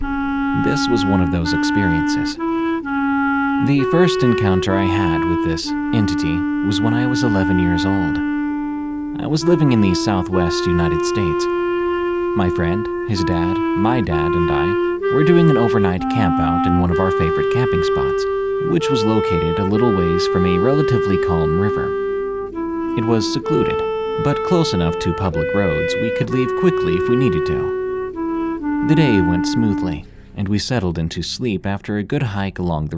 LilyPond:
\new Staff \with { instrumentName = "clarinet" } { \time 4/4 \tempo 4 = 64 cis'4. d'4 e'8 cis'4 | fis'4 e'4 d'2~ | d'2 e'4 f'4~ | f'2 e'4 f'4 |
g'4 c'4 g'2 | a'4 g'2. | e'4 a'2 b'4 | fis'2 e'8 d'4. | }